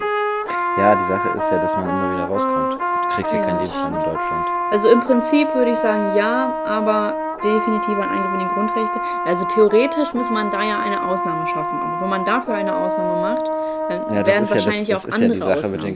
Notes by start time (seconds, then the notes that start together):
0.00 G#4
0.47 F4
1.38 D#4
1.85 C#4
2.34 C4
2.79 F4
3.22 D#4
3.71 C#4
3.92 D#4
4.14 F4
5.07 D#4
7.39 F4
9.68 E4
10.15 F4
12.46 D#4